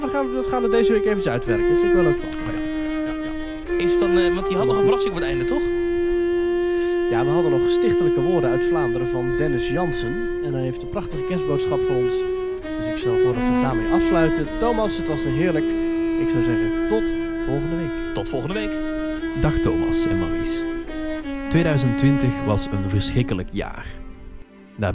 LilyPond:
\new Staff \with { instrumentName = "viola" } { \time 4/4 \tempo 4 = 82 g'2 f'4 dis'4~ | dis'4 f'4 g'4 f'4~ | f'1~ | f'2.~ f'16 fis'8.~ |
fis'4~ fis'16 dis'8 fis'8 b8 e'4 dis'16~ | dis'16 e'2.~ e'8.~ | e'4~ e'16 dis'4 e'4.~ e'16~ | e'8 dis'8 cis'2. | }